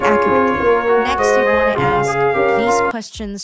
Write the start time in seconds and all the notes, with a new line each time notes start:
0.00 C#4 F4 G#4 C#5
0.29 C4
0.59 A#3 A#4
0.87 F#4
1.17 G#3 C5 D#5
1.46 G#4
1.75 C#3 F4 G#4 F5
2.07 G#4
2.33 C#4 G4 A#4
2.66 F4